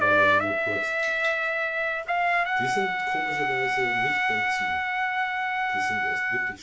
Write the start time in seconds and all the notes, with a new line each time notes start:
0.00 D5
0.40 E5
2.07 F5
2.45 F#5